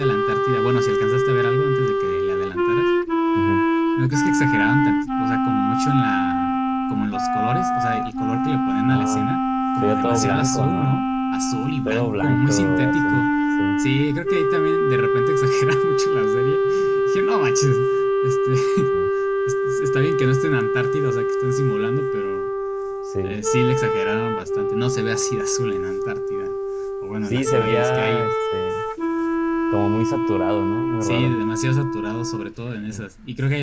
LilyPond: \new Staff \with { instrumentName = "clarinet" } { \time 4/4 \tempo 4 = 59 g'2~ g'8 f'8 e'4 | d'4 c'2 b4 | c'1 | d'2 g'2~ |
g'1~ | g'2. a'4 | g'2. a'4~ | a'8 e'2.~ e'8 | }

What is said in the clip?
de la Antártida, bueno, si alcanzaste a ver algo antes de que le adelantaras. ¿No crees que exageraron tantito? O sea, como mucho en la. Como en los colores. O sea, el color que le ponen a la escena. Como demasiado azul, ¿no? Azul y blanco, como muy sintético. sí. creo que ahí también de repente exagera mucho la serie. Dije, no manches. Este. está bien que no estén en Antártida, o sea, que estén simulando, pero. Sí. Eh, sí le exageraron bastante. No se ve así de azul en Antártida. O bueno, sí, se veía. Este, como muy saturado, ¿no? sí, demasiado saturado, sobre todo en esas. Y creo que hay